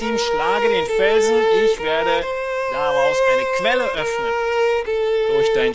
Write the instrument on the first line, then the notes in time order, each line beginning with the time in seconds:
violin
0.00 A#4
0.88 A4
1.78 A#4
2.21 C5
3.96 A#4
4.85 A4